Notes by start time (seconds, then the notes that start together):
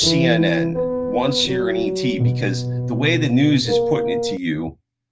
0.02 E3
0.74 B3
1.47 F#3
2.19 B2
3.67 A#3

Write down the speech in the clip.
CNN once you're an ET because the way the news is putting it to you